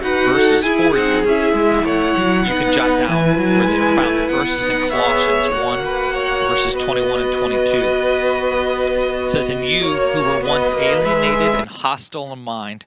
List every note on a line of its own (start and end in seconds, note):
0.00 0.62 D#4
0.00 0.61 F#4
0.00 0.33 B4
0.00 0.62 F#5
0.33 0.63 A4
0.62 0.93 E4
0.62 0.94 E4
0.62 1.84 G#4
0.62 0.92 G#5
0.92 1.23 C4
0.92 1.26 D#4
0.92 1.23 F#5
1.23 1.53 C#4
1.23 2.48 E4
1.23 1.86 E5
1.53 1.84 G#3
1.84 2.15 A3
1.84 2.45 C#5
1.84 3.07 F#5
2.17 2.47 F#3
2.46 3.08 B3
2.46 3.08 D#4
2.46 4.90 B4
3.07 3.37 E3
3.07 4.61 E4
3.07 4.28 G#5
3.37 3.66 F#3
3.66 3.96 G#3
4.02 4.28 A3
4.28 5.50 B3
4.28 4.89 F#5
4.61 4.91 D#4
4.89 5.53 G#4
4.89 5.82 C#5
4.89 5.50 E5
5.51 6.73 A#3
5.51 11.05 F#4
5.51 6.74 F#5
5.85 6.13 B4
6.13 6.73 C#5
6.73 9.79 B3
6.73 9.79 B4
6.73 9.82 D#5
9.80 10.41 A#3
9.80 10.43 C#5
10.41 10.71 B3
10.41 11.64 B4
10.41 11.03 D#5
10.72 11.02 A#3
11.03 11.64 G#3
11.03 11.64 G#4
11.03 11.64 E5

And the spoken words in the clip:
verses for you. Um, you can jot down where they are found. The first is in Colossians one, verses twenty one and twenty two. It says, "And you who were once alienated and hostile in mind,